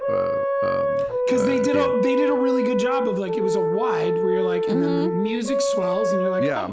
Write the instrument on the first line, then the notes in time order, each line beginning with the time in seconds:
horn
0.00 C#5
1.10 B4
3.26 A4
5.44 C#5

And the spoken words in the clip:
Uh, um, Because uh, they did yeah. a they did a really good job of like it was a wide where you're like and then the music swells and you're like Yeah.